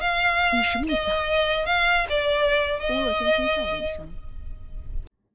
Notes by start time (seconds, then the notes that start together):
0.00 F5
0.88 D#5
1.65 F5
2.09 D5
2.79 D#5